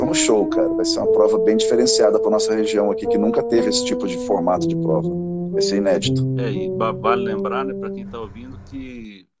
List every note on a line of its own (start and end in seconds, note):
0.00 0.50 D#4
0.50 1.00 E4
1.02 3.02 A3
3.04 3.54 A#3
3.54 4.54 B3
4.55 5.02 E3
5.02 5.52 F3
5.52 6.02 G3
6.04 6.53 C3
6.53 7.02 F#3
7.02 8.03 G3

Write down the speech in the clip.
um show, cara. Vai ser uma prova bem diferenciada para nossa região aqui, que nunca teve esse tipo de formato de prova. Vai ser inédito. É, e vale lembrar, né, para quem está ouvindo, que